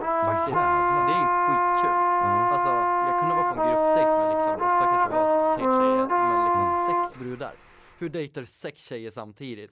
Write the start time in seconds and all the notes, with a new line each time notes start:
0.00 E4
0.53 F4
3.56 D#4
4.58 F4
5.11 D#4
5.59 C4
6.09 F4